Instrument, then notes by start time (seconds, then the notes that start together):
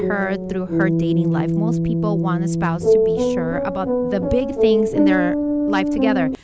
tuba
0.00 F#3
0.69 E3
2.83 A3
3.16 B3
3.50 C#4
3.86 B3
4.22 C#4
4.56 A3
4.94 D4
5.97 C4